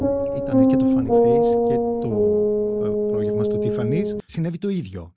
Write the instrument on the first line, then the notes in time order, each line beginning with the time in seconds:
tuba
0.00 C#4
0.51 C4
1.08 A#3
2.10 G#3